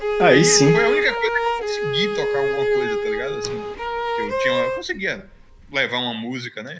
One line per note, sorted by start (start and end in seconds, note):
0.00 1.07 G#4
1.07 1.61 A#4
1.61 3.75 G#4
3.77 4.29 A#4
4.29 4.82 C5